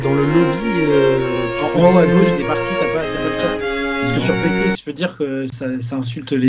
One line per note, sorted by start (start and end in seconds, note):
0.00 0.30 A#3
0.00 0.57 C#4
0.00 0.61 F4
0.00 1.79 A#4
0.30 0.58 C4
0.58 1.18 C#4
0.58 3.02 F4
0.58 0.89 A#4
0.89 1.18 C5
1.18 1.49 C4
1.18 1.78 C#5
1.49 1.78 A#3
1.78 2.38 F3
1.78 2.39 A4
1.78 2.39 C5
2.38 2.98 A#3
2.38 2.99 A#4
2.38 2.99 C#5
2.99 3.60 C4
2.99 3.60 D#4
2.99 4.18 G#4
2.99 3.59 D#5
3.60 4.75 C#4
3.60 4.21 C#4
3.60 4.20 F5
4.18 4.75 F#3
4.18 4.75 A#4
4.18 4.75 F#5